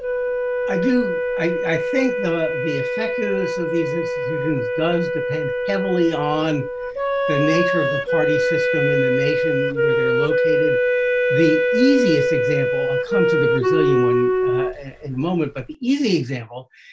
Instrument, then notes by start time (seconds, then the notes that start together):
clarinet
0.00 B4
6.94 C#5
8.07 B4
9.74 A#4
10.28 B4
13.07 A#4
13.61 F#4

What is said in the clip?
I do. I, I think the the effectiveness of these institutions does depend heavily on the nature of the party system in the nation where they're located. The easiest example, I'll come to the Brazilian one uh, in a moment, but the easy example